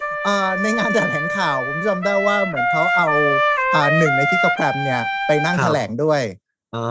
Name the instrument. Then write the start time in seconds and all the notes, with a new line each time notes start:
trumpet
0.00 D5
2.01 E5
2.55 F5
3.06 D5
3.57 C5
3.81 D#5
4.05 F5
4.56 G5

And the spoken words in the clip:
อ่าในงานแถลงข่าว ผมจำได้ว่าเหมือนเขาเอาอ่าหนึ่งในพิกโตแกรมเนี่ย ไปนั่งครับแถลงด้วยอ่า